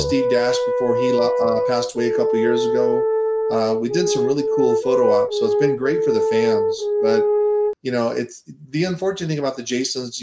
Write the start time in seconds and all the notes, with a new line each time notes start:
0.00 B4
1.94 A4
3.87 G#4
4.35 A4
4.83 B4
5.28 G#4
5.81 A4
6.77 G#4